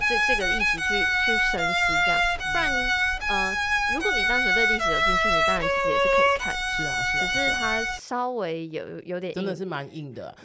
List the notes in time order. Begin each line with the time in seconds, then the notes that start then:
0.00 G#5
0.40 F#5
0.59 G#5
0.77 F#5
1.57 F5
2.39 F#5
3.20 G#5
4.00 F#5
4.79 E5
5.61 C#5
6.39 F#5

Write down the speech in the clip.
这这个议题去去深思，这样不然、嗯、呃。如果你单纯对历史有兴趣，你当然其实也是可以看。是啊，是啊，只是它稍微有有点，真的是蛮硬的。